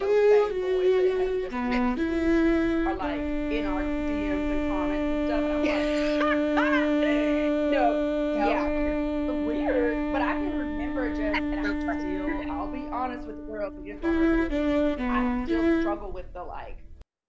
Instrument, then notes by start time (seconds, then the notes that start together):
viola
0.00 G#4
0.50 F#4
1.50 B3
1.97 E4
3.01 D4
14.02 E4
14.50 D4
14.97 B3
15.47 E4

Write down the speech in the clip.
those same boys that had the Justin Bieber swoosh are like in our DMs and comments and stuff. And I'm like, no, yeah. Weird, but I can remember just, and I still, I'll be honest with the girls and give vulnerability. I still struggle with the like,